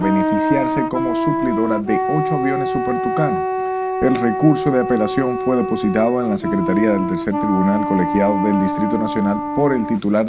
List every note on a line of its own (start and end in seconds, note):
0.00 0.90 D#4
0.90 1.81 E4
1.83 6.37 F#4
6.37 7.27 E4
7.27 9.98 D4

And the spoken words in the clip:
beneficiarse como suplidora de ocho aviones Super Tucano. El recurso de apelación fue depositado en la Secretaría del Tercer Tribunal Colegiado del Distrito Nacional por el titular